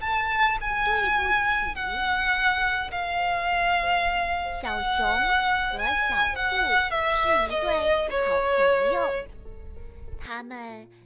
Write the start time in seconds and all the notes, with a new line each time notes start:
0.00 A5
0.60 G#5
1.75 F#5
2.91 F5
4.63 F#5
5.78 G#5
6.35 F#5
6.90 E5
7.50 D#5
8.10 C#5